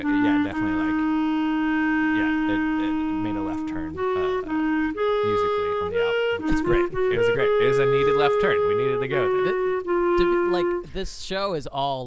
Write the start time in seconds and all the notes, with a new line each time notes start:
0.00 D4
0.49 D#4
3.94 F#4
4.44 D#4
4.94 G#4
5.91 A#4
6.39 D#4
6.63 F4
6.92 F#4
7.15 A#4
7.37 G#4
9.08 F#4
9.84 F4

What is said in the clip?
it, yeah, definitely like yeah, it it made a left turn. Uh, musically on the album which is great it was a great it was a needed left turn we needed to go there th- to be like this show is all